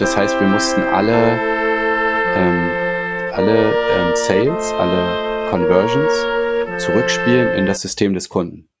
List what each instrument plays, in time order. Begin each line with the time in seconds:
0.00 bassoon C4, saxophone E4, oboe G4, clarinet C5
1.11 bassoon A3, oboe A4
2.22 bassoon F3, saxophone F4
3.33 bassoon A#3, oboe A#4, clarinet D5
4.45 bassoon A3, oboe C5, clarinet D#5
5.54 bassoon A#3, oboe A#4, clarinet C#5
6.64 bassoon F3, oboe A4, clarinet C5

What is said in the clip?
Das heißt, wir mussten alle, ähm, alle ähm, Sales, alle Conversions zurückspielen in das System des Kunden.